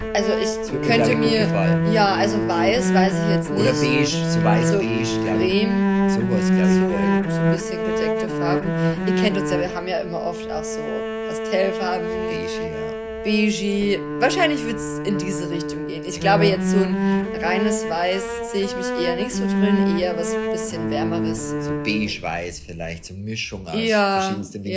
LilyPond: \new Staff \with { instrumentName = "cello" } { \time 4/4 \tempo 4 = 87 a4 d4 e4 a,4 | fis8 e8 d4 e4 a,4 | g4 fis4 g8 e8 a4 | d8 e8 fis8 d8 a2~ |
a1 | d2.~ d8 e8 | fis8 g8 a4 ais4 b4 | g4 a4 a,4 d4 | }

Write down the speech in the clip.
Also ich könnte mir, mir ja, also weiß weiß ich jetzt nicht. Oder beige, so weiß so beige, glaube ich. Creme. Sowas, glaube ich. So in so bisschen gedeckte Farben. Ihr kennt uns ja, wir haben ja immer oft auch so Pastellfarben. Beige, ja. Beige. Wahrscheinlich wird's in diese Richtung gehen. Ich, ich glaube, genau. jetzt so ein reines Weiß sehe ich mich eher nicht so drin, eher was bisschen wärmeres. So beige-weiß vielleicht, so Mischung aus ja, verschiedensten Dingen.